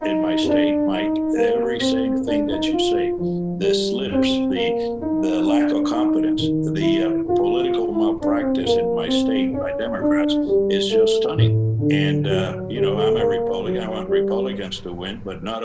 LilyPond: \new Staff \with { instrumentName = "tuba" } { \time 4/4 \tempo 4 = 132 dis'4 d'4 dis'4 ais4 | c'4 d'8 dis'8 f'4 f4 | g4 c'4 ais4 dis'4 | d'4 dis'4 dis4 e'4 |
f'4. e'8 d'8 c'8 ais4 | c'4 cis'4 d'4 g4 | a4 a,4 d4 fis4 | g8 a8 ais4 fis4 g4 | }